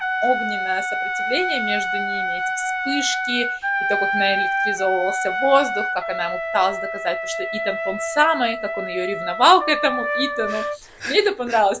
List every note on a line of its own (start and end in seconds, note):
0.00 3.60 F#5
3.61 4.77 G5
4.77 5.97 F#5
6.00 9.59 E5
9.59 10.79 D5